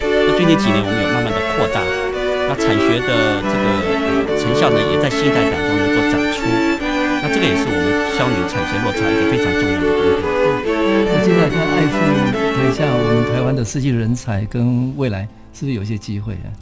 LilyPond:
<<
  \new Staff \with { instrumentName = "violin" } { \time 4/4 \tempo 4 = 141 d''4. e''8 fis''4 e''4 | fis''4 d''4 e''4 fis''4 | e''2 d''2 | e''4 fis''4. g''8 a''4 |
g''2 fis''2 | g''2 fis''4 a'4 | b'4 cis''4 d''8 e''8 fis''4 | e''8 fis''16 g''16 e''4 d''2 | }
  \new Staff \with { instrumentName = "violin" } { \time 4/4 a'4 b'8 cis''8 d''4 cis''4~ | cis''4 b'4 a'8 g'8 fis'4 | b'4 a'8 g'8 fis'2 | a'1 |
b'4 a'2. | b'4 a'2 fis'4 | gis'4 a'4. g'8 fis'4 | b'4 a'8 g'8 fis'2 | }
  \new Staff \with { instrumentName = "viola" } { \time 4/4 fis'4 g'4 a'2 | fis'2 e'4 d'4~ | d'4 cis'4 a2 | cis'4 d'2 e'4 |
d'4 cis'4 d'2~ | d'4 e'4 d'2~ | d'4 e'4 a4 d'4~ | d'4 cis'4 a2 | }
  \new Staff \with { instrumentName = "cello" } { \time 4/4 d'4 g4 d'4 a4 | ais4 b4 cis'4 d'4 | g4 a4 d2 | a4 d'2 cis'4 |
b4 a4 d'4 cis'4 | b4 cis'4 d'4. cis'8 | b4 a8 g8 fis8 e8 d4 | g4 a4 d2 | }
>>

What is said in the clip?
那最近几年我们有慢慢的扩大，那产学的这个呃成效呢，也在新一代当中能够展出。那这个也是我们消弭产学落差一个非常重要的工作。嗯，那接下来看爱富谈一下我们台湾的设计人才跟未来是不是有一些机会啊？